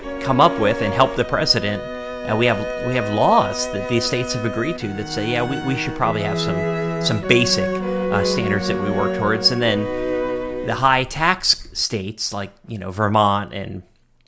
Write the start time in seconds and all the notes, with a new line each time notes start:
0.00 A#3 C#4 F#4 C#5
1.18 B3 D#5
4.79 D#3 F#5
6.01 E3 G#4 E5
7.21 F#3 F#4 C#5
7.79 A#3 B4
8.09 G#3
8.39 A#3 C#5
9.58 B2 D#4 B4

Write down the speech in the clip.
come up with and help the president and we have we have laws that these states have agreed to that say, yeah, we, we should probably have some some basic uh, standards that we work towards, and then the high tax states like you know Vermont and